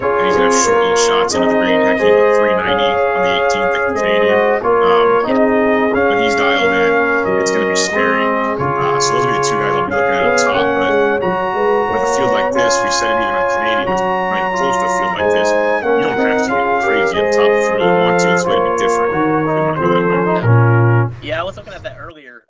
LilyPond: <<
  \new Staff \with { instrumentName = "trumpet" } { \time 4/4 \tempo 4 = 91 cis''2 dis''2 | f''2 dis''4 cis''4 | dis''4 f''2 dis''4~ | dis''4 cis''2 f''4 |
fis''4 ais''2 gis''4~ | gis''4 ais''2 gis''4 | fis''4 f''4 dis''4 f''4 | cis''2 c''4 ais'4 | }
  \new Staff \with { instrumentName = "horn" } { \time 4/4 gis'4 ais'4 gis'8 ais'8 c''4 | cis''2 c''4 ais'4 | gis'2 ais'2 | gis'2. cis''4~ |
cis''4. b'8 cis''2~ | cis''2. c''4 | ais'4 gis'8 ais'8 c''2~ | c''8 ais'4. a'4 f'4 | }
  \new Staff \with { instrumentName = "trombone" } { \time 4/4 f'2 dis'4 gis'4~ | gis'2~ gis'8 fis'8 f'4 | dis'4 cis'2. | c'4 f'2 gis'4 |
cis'4 fis'2 f'4~ | f'4 fis'4 f'4 dis'4 | cis'8 dis'8 f'8 g'8 gis'4 a'4 | f'4 fis'8 dis'8 c'8 cis'16 dis'16 cis'4 | }
  \new Staff \with { instrumentName = "tuba" } { \time 4/4 cis'8 c'8 ais4 c'4 gis4 | cis'2 gis4 ais4 | c'4 cis'4 ais4 fis4 | gis4 cis2 cis'8 b8 |
ais8 gis8 fis8 gis8 ais8 b8 cis'4~ | cis'4 fis2 gis4 | ais8 c'8 cis'4 gis4 f4 | ais4 dis4 f4 ais,4 | }
>>